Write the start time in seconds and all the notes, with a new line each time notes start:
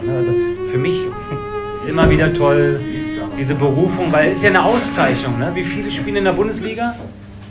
0.02 F4
0.56 F#4
1.10 G#4
1.90 F#4
2.22 F4
2.78 D#4
3.30 C#4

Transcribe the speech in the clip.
Ne? Also für mich immer wieder toll, diese Berufung, weil es ist ja eine Auszeichnung. Ne? Wie viele spielen in der Bundesliga?